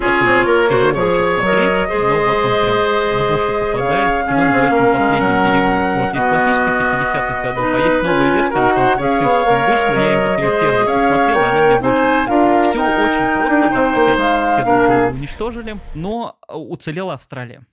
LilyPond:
<<
  \new Staff \with { instrumentName = "flute" } { \time 4/4 \tempo 4 = 127 cis''2. dis''4~ | dis''1 | f''2. fis''4~ | fis''4 dis''2.~ |
dis''4 gis''4 fis''4 f''4~ | f''4 dis''2 f''4 | g''4 gis''4 f''4 g''4~ | g''2 f''2 | }
  \new Staff \with { instrumentName = "oboe" } { \time 4/4 gis'4 ais'8 c''8 cis''2 | c''1 | cis''4 gis'4 ais'2~ | ais'4 fis'2. |
b'2 ais'8 c''8 cis''4~ | cis''2 c''4 cis''4~ | cis''4 c''4 ais'2~ | ais'4 c''2 ais'8 gis'8 | }
  \new Staff \with { instrumentName = "clarinet" } { \time 4/4 f'4. fis'8 gis'4 ais'4 | gis'1~ | gis'4 cis'2.~ | cis'4 b2. |
dis'4 f'4 fis'4 gis'4 | ais'2 gis'2 | ais'4 dis'4 f'4 dis'4~ | dis'2. d'4 | }
  \new Staff \with { instrumentName = "bassoon" } { \time 4/4 cis'8 c'8 ais4 f4 fis4 | gis1 | cis4 cis'8 c'8 ais8 gis8 fis4~ | fis4 b,2. |
b4 cis'4 dis'4 cis'8 b8 | ais8 gis8 fis4 gis4 cis'4 | ais4 c'4 d'4 dis'4~ | dis'8 d'8 c'8 ais8 gis4 ais4 | }
>>